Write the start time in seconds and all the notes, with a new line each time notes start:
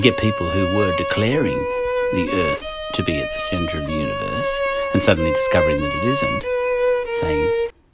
0.00 C#5
1.30 B4
2.26 C#5
2.61 D#5
3.87 C#5
5.16 C5
5.78 C#5
6.42 B4
7.05 A#4